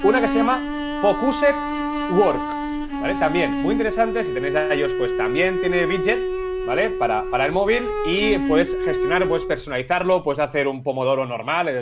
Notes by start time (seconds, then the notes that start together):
0.00 C#4
0.49 D4
2.89 C#4
3.86 F#4
7.69 G#4
8.18 C#4
8.64 F#4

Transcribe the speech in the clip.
Una que se llama Focused Work. ¿vale? También, muy interesante, si tenéis a iOS, pues también tiene widget, ¿vale? Para, para el móvil y puedes gestionar, puedes personalizarlo, puedes hacer un pomodoro normal, de